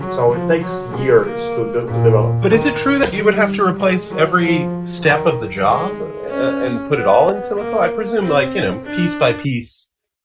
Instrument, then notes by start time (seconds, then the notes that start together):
double bass
0.00 F#3
0.32 F3
0.61 F#3
0.96 G#3
1.25 A#3
1.89 A#2
2.53 D#3
3.17 G3
3.80 G#3
4.10 F#3
4.40 F3
5.04 D#3
5.68 G#3
6.29 C#4
6.94 B3
7.58 A#3
8.22 C4
8.85 D4